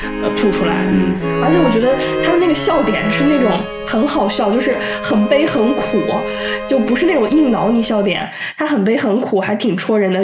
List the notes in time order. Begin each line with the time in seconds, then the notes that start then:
0.01 G#3 C4 D#4 G#4
0.62 F#3
1.18 E3 C#4 G#4 C#5
1.48 A#4
1.79 D#3 F#4 C5 D#5
2.39 C#3 G#4 C#5 E5
2.71 D#3
3.00 E3
3.30 F#3
3.60 G#3 D#5
4.22 C5